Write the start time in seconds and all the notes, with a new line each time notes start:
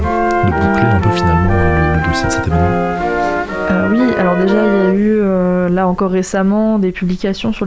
0.00 A3 F4 C5 F5
0.49 G3 E4 A#4 G5
0.98 F3 F4 A4 A5
1.47 A#3 D5 G5
2.00 C4 E4 C5
2.23 A#4
2.47 F3 C4 G#4 F5
2.98 A#3 D4 F4
3.23 G#3
3.47 F#3 D#4 A#4 D#5
3.97 G#3 F4 B4
4.46 A#3 A#4 D5